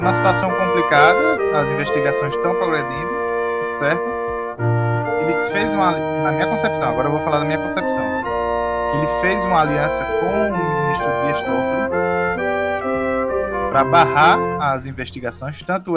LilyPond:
<<
  \new Staff \with { instrumentName = "trumpet" } { \time 4/4 \tempo 4 = 131 ais'4 d''4 f''4 dis''4~ | dis''4 d''2.~ | d''2 ais'4 f''4 | g''1~ |
g''4 a''4 ais''2~ | ais''4 g''2 a''4 | g''2 f''4 g''4 | e''4 d''4 c''2 | }
  \new Staff \with { instrumentName = "horn" } { \time 4/4 f'4 ais'4 c''4 ais'4 | c''4 ais'2.~ | ais'2 f'4 ais'4~ | ais'1~ |
ais'4 c''4 d''2~ | d''4 c''4 ais'4 a'4 | d''4 c''2 d''4 | c''4. b'8 g'4 a'4 | }
  \new Staff \with { instrumentName = "trombone" } { \time 4/4 d'4 f'2 g'4 | f'1~ | f'2 d'2 | dis'1~ |
dis'2 f'2~ | f'4 e'2 f'4~ | f'4 e'4 a'4 g'4~ | g'4. f'8 e'4 f'4 | }
  \new Staff \with { instrumentName = "tuba" } { \time 4/4 ais,4 ais4 a4 g4 | a4 ais2.~ | ais2 ais,4 ais4 | dis2. dis'4 |
d'4 c'4 ais2~ | ais2 a8 g8 f4 | ais4 c'4 f4 b4 | c'4 g4 c4 f4 | }
>>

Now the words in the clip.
numa situação complicada, as investigações estão progredindo, certo? Ele fez uma, na minha concepção, agora eu vou falar da minha concepção, que ele fez uma aliança com o ministro Dias Toffoli para barrar as investigações, tanto